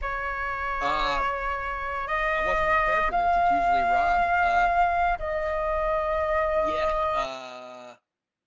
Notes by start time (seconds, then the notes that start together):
0.01 C#5
2.07 D#5
3.11 F5
5.19 D#5